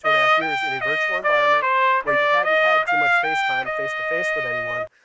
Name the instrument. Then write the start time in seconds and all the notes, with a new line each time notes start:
trumpet
0.03 D#5
0.41 G5
0.81 D#5
1.23 D5
1.62 C5
2.06 D5
2.43 D#5
2.86 F5
3.23 G5
3.65 D#5